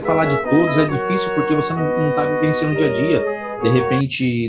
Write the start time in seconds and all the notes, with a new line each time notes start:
0.00 G#3 B3 G#4 E5
0.20 A#3 C#4
0.43 B3 D#4 F#4 D#5
0.65 E4 G#4
0.87 F#3 F#4 A#4 C#5
1.73 B3 B4 D#5
2.71 G3 A#4 C#5
3.14 G#3
3.25 G#4
3.40 B4
3.58 A#3 A#4 C#5
3.78 F#4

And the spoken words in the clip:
falar de todos é difícil porque você não está vivenciando o dia a dia. De repente,